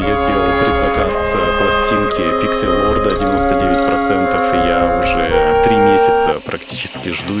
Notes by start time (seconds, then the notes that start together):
0.00 C#3 G#4 C#5 F5
1.05 G#3 C5 D#5
2.14 C4 D#5
3.18 C#4 C#5 F5
4.23 C4
5.29 A#3 A#4 G5